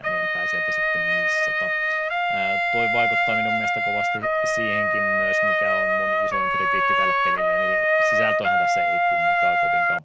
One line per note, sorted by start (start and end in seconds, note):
0.02 2.10 D#5
2.10 4.20 F5
4.22 6.31 D#5
6.31 7.36 C#5
7.36 8.42 D#5
8.44 9.99 F5